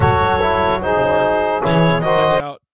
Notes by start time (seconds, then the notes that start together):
0.00 F#3 F#4 A4 C#5
0.41 E4
0.81 D#4 G#4 C5
1.61 E3 E4 C#5
2.01 D#3 F#4 C5 D#5